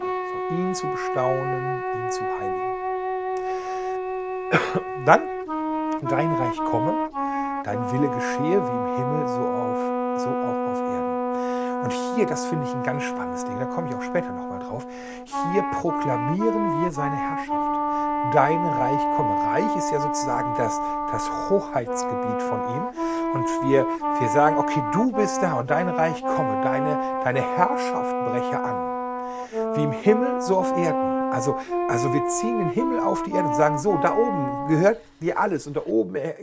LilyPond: \new Staff \with { instrumentName = "saxophone" } { \time 4/4 \tempo 4 = 55 fis'1~ | fis'4 dis'8 e'8 dis'8 cis'8 b4~ | b1~ | b2 cis'8 d'8 e'8 cis'8 |
d'1 | b4 e'4 d'4 c'8 b8 | c'4 b2 a8 b8 | c'4 f'4 e'8 d'8 cis'4 | }